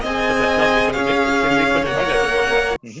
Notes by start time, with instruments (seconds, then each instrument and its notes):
0.00 cello C4, viola G#4, violin D#5 G#5
0.92 cello C#4, violin C#5 F5
1.85 cello A#3, viola A#4, violin F#5